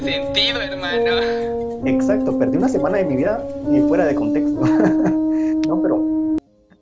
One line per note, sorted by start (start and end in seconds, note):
0.00 0.90 C#4
0.90 1.81 A#3
1.82 2.72 C4
2.72 3.63 C#4
3.64 4.55 D4
4.56 6.38 D#4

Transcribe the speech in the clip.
sentido, hermano. Exacto, perdí una semana de mi vida eh, fuera de contexto. no, pero